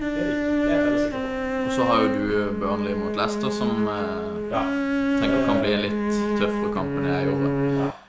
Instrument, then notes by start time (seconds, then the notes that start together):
cello
0.00 D4
1.11 C4
2.29 G#3
4.53 C#4
5.63 G#3
6.78 C#3